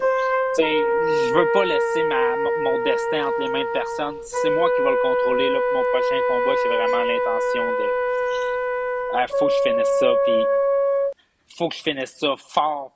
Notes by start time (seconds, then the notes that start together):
0.00 C5
0.61 A#4
4.32 B4
9.30 C#5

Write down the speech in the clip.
Je veux pas laisser ma, mon- destin entre les mains de personne. C'est moi qui vais le contrôler, là, pour mon prochain combat. J'ai vraiment l'intention de, ah, faut que je finisse ça, puis faut que je finisse ça fort.